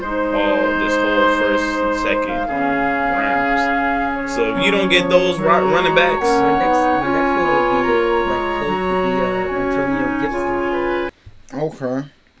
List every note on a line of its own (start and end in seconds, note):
0.00 2.48 G#3
0.00 2.49 D#4
0.00 2.26 C5
0.00 2.47 C5
2.27 4.12 F5
2.47 4.54 C#3
2.47 5.37 C#4
2.47 4.53 G#4
4.13 5.36 C#5
4.54 4.95 F#3
4.54 10.72 C#5
4.96 5.36 F3
5.36 5.76 F#3
5.36 6.21 F#4
5.36 6.19 A#5
5.76 6.17 G#3
6.19 6.58 A#3
6.19 6.60 C#4
6.19 7.00 F#5
6.58 6.99 B3
6.58 7.01 D#4
7.00 7.41 C#4
7.00 8.65 F4
7.00 7.82 G#5
7.41 7.82 B3
7.82 8.24 A#3
7.82 9.46 A#5
8.24 8.65 G#3
8.65 9.48 F#3
8.65 9.87 F#4
9.46 10.31 C#4
9.46 11.09 G#5
9.87 10.28 D#4
10.30 11.09 C#3
10.30 11.09 F4
10.72 11.09 B4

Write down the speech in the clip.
all this whole first and second um rounds. So if you don't get those running backs, My next my next one would be like close would be uh Antonio Gibson. Okay,